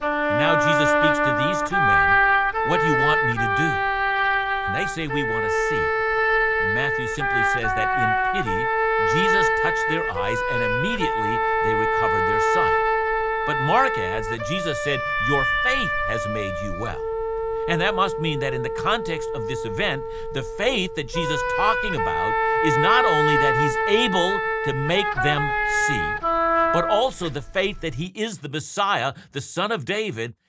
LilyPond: \new Staff \with { instrumentName = "oboe" } { \time 4/4 \tempo 4 = 71 d'2 g'4 a'4 | g'2 a'2~ | a'8 g'8 fis'4 a'2 | b'4 a'2.~ |
a'4 d''2. | a'1~ | a'4 b'4 a'2~ | a'4. gis'16 fis'16 gis'4 e'4 | }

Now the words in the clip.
And now Jesus speaks to these two men, What do you want me to do? And they say, We want to see. And Matthew simply says that in pity, Jesus touched their eyes and immediately they recovered their sight. But Mark adds that Jesus said, Your faith has made you well. And that must mean that in the context of this event, the faith that Jesus is talking about is not only that he's able to make them see, but also the faith that he is the Messiah, the Son of David.